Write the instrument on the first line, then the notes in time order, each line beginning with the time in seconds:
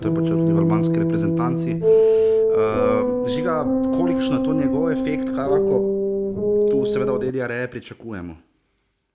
tuba
0.01 E3
1.80 A3
2.73 B3
3.64 C4
5.44 G3
6.36 G#3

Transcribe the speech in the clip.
to je počel tudi v albanski reprezentanci. Uh, žiga, kolikšno je to njegov efekt, kaj lahko tu, seveda, od EDR-a pričakujemo.